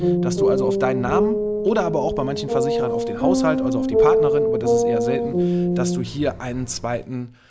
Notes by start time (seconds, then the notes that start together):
0.00 F3
0.36 G3
1.07 G#3
2.48 A#3
3.20 C4
3.92 A3
4.63 A#3
5.31 F3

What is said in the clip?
dass du also auf deinen Namen oder aber auch bei manchen Versicherern auf den Haushalt, also auf die Partnerin, aber das ist eher selten, dass du hier einen zweiten